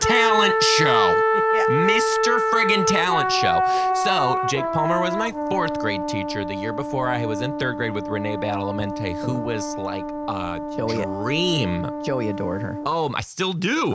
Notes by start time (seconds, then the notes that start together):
0.01 A4
3.06 F#4
4.55 E4
5.30 D4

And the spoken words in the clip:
Talent Show. Yeah. Mr. Friggin' Talent Show. So, Jake Palmer was my fourth grade teacher. The year before, I was in third grade with Renee Badalamenti, who oh. was like a Joey. dream. Joey adored her. Oh, I still do.